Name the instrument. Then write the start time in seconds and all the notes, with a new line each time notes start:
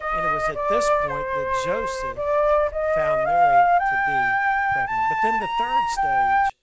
flute
0.00 D#5
0.54 D5
1.07 C5
2.16 D5
2.71 D#5
3.25 F5
3.79 G5
4.86 A5
5.41 A#5
5.96 G5